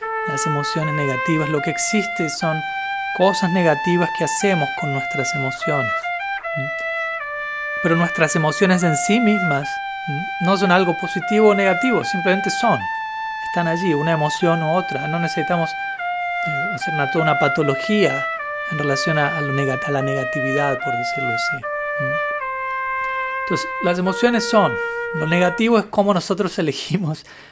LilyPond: \new Staff \with { instrumentName = "trumpet" } { \time 4/4 \tempo 4 = 75 a'4 c''4 f''4 g''4 | a''4. g''8 f''4 e''8 f''16 g''16 | e''4 d''2 f''4 | g''2 f''4 g''4 |
a''2 g''2 | f''4 g''8 f''8 e''4 d''4~ | d''4 dis''4 f''4 d''4 | c''2 ais'2 | }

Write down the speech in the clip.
las emociones negativas, lo que existe son cosas negativas que hacemos con nuestras emociones. Pero nuestras emociones en sí mismas no son algo positivo o negativo, simplemente son. Están allí, una emoción u otra. No necesitamos eh, hacer una, toda una patología en relación a, la negatividad, por decirlo así. Entonces, las emociones son. Lo negativo es cómo nosotros elegimos